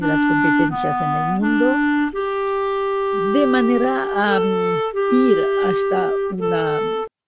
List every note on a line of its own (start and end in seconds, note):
0.01 0.69 D4
0.69 1.40 B3
1.40 2.11 D4
2.12 4.24 G4
4.25 4.93 A4
4.93 6.34 G4
6.38 7.07 A4